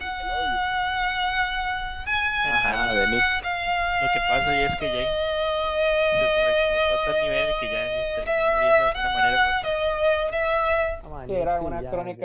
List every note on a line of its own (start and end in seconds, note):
0.00 2.06 F#5
2.06 2.72 G#5
2.72 3.41 F#5
3.43 4.80 F5
4.80 8.25 D#5
8.26 8.94 E5
8.94 9.63 F#5
9.63 10.31 D#5
10.31 11.00 E5